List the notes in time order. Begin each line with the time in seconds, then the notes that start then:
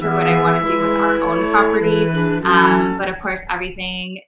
0.00 E3 B3 G#4 E5
0.60 G#3 E4 B4
1.20 A3 C#5
1.51 A4
1.80 E3 B4
2.12 D4 G#4
2.40 F#3 C#4 F#4 A4